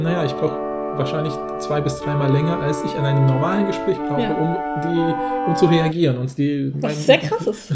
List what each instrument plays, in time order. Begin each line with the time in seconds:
0.00 bassoon D3, clarinet A3, saxophone F#4, flute D5
1.97 bassoon D4, clarinet F#4, saxophone A4
2.93 bassoon C#4, clarinet E4, flute E5
3.95 bassoon D4, clarinet D4, flute F#5
4.92 bassoon B3, saxophone B4, flute G5
5.40 saxophone C#5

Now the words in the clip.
Naja, ich brauche wahrscheinlich zwei bis dreimal länger, als ich an einem normalen Gespräch brauche, Ja. um die um zu reagieren und die Was sehr krass ist.